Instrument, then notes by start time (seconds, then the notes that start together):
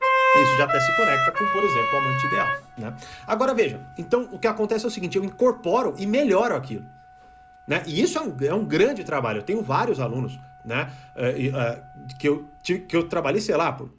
trumpet
0.01 C5
0.67 E5
1.34 C#5
2.60 F#5